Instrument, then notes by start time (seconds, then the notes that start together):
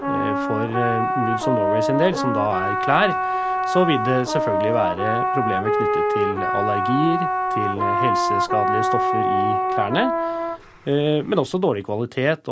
trombone
0.00 C#4
0.73 F#4
1.41 D#4
2.14 C#4
2.50 F#4
4.26 D#4
4.97 F#4
5.64 G#4
6.35 F#4
7.78 F4
8.49 F#4
9.88 E4